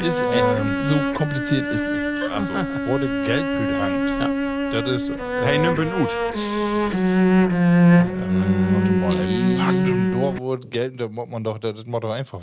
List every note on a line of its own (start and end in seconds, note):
0.00 0.57 B3
0.57 1.14 C#4
1.16 2.31 D4
2.31 5.18 C#4
5.18 5.76 B3
5.76 6.34 A#3
6.34 6.91 G#3
6.92 7.50 F#3
7.50 8.05 F3
8.05 10.36 F#3